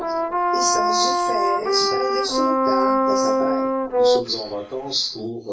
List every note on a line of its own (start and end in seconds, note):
0.00 0.31 E4
0.31 1.61 F4
1.64 2.29 G4
2.29 3.90 C4
3.90 4.22 B3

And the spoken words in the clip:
exemple. Estamos de férias para desfrutar dessa praia. Nous sommes en vacances pour